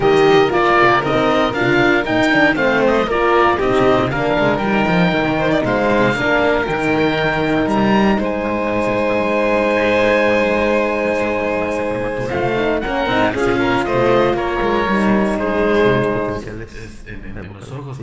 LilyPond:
<<
  \new Staff \with { instrumentName = "oboe" } { \time 4/4 \tempo 4 = 117 dis''4 d''4 dis''4 f''4 | g''4 f''8 dis''8 d''4 dis''4 | f''4 g''2 f''4~ | f''4 g''2 ais''4 |
gis''1~ | gis''1 | f''4 fis''4 f''4 dis''4 | cis''2 c''2 | }
  \new Staff \with { instrumentName = "violin" } { \time 4/4 ais'1~ | ais'4 c''4 ais'4 g'4 | ais'2~ ais'8 c''16 d''16 c''4 | ais'1 |
c''1~ | c''1~ | c''4 ais'4 gis'8 ais'8 c''4 | ais'2 gis'2 | }
  \new Staff \with { instrumentName = "horn" } { \time 4/4 g'4 f'4 dis'4 f'4 | dis'8 d'8 c'4 f'4 dis'4 | d'4 dis'2. | d'4 dis'2.~ |
dis'1~ | dis'1 | f'8 dis'8 cis'8 dis'8 f'2~ | f'4 dis'2. | }
  \new Staff \with { instrumentName = "cello" } { \time 4/4 dis4 ais4 c'4 d'4 | dis'4 a4 ais4 c'4 | ais8 gis8 g8 f8 dis4 gis4 | ais4 dis2 g4 |
gis1~ | gis1 | a4 ais8 c'8 cis'4 a4 | ais8 gis8 g4 gis2 | }
>>